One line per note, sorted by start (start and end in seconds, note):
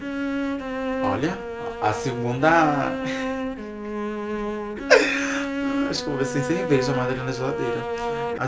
0.00 0.59 C#4
0.59 1.19 C4
1.19 2.39 A#3
2.39 3.57 C4
3.57 4.77 G#3
4.79 5.95 C#4
5.95 7.15 B3
7.16 8.36 A#3